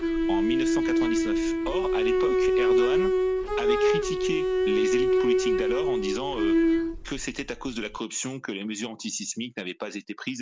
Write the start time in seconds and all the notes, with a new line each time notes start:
0.00 E4
1.69 F#4
3.47 G#4
4.02 F#4
6.36 E4